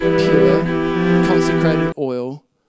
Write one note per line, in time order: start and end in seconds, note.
0.00 0.94 E3
0.00 0.62 G3
0.00 0.65 B3
0.00 0.63 E4
0.62 1.91 B3
0.62 1.92 E4
0.62 1.92 G4
0.94 1.26 F3
1.29 1.92 E3